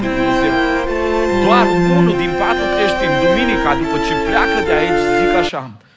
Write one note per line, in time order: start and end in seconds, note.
0.00 0.46 C4
0.00 0.86 E4
0.00 2.54 C5
0.00 0.87 G5
0.47 0.87 A#3
0.86 1.29 A3
0.86 2.97 F4
0.86 2.12 A5
1.31 1.70 G3
1.70 2.13 F3
2.12 3.79 C4
2.12 3.81 G5
2.57 2.98 D5
2.98 4.67 E4
2.98 3.39 C5
3.39 3.82 A#4
3.79 4.64 C#4
3.79 5.49 A4
3.79 4.25 A5
4.25 4.65 G5
4.65 5.49 D4
4.65 5.49 F4
4.65 5.49 F5